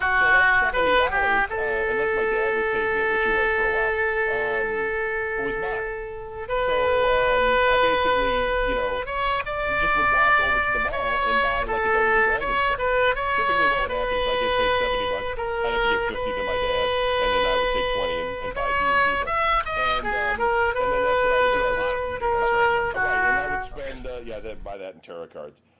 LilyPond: \new Staff \with { instrumentName = "oboe" } { \time 4/4 \tempo 4 = 81 fis'4 b'8 g'8 a'2~ | a'1~ | a'8. b'2.~ b'16~ | b'16 cis''8 d''2 cis''4 a'16~ |
a'8. cis''8 b'8 cis''4 b'4~ b'16~ | b'8. ais'4 b'2~ b'16~ | b'4 cis''4 e''8 dis''8 gis'8 ais'8 | b'2 ais'4 fis'4 | }